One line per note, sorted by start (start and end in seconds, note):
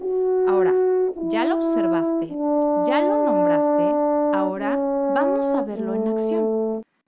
0.00 1.13 F#4
1.16 2.29 E4
2.29 4.54 D4
4.54 5.67 C#4
5.72 6.83 A3